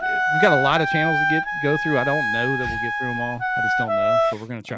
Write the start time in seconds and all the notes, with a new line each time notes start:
0.00 F#5
0.73 G5
1.44 G#5
3.38 F#5
3.86 E5